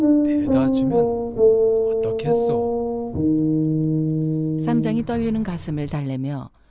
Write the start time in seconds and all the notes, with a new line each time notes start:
0.00 D4
0.46 C4
0.90 A#3
1.36 A3
2.24 A#3
3.14 D#3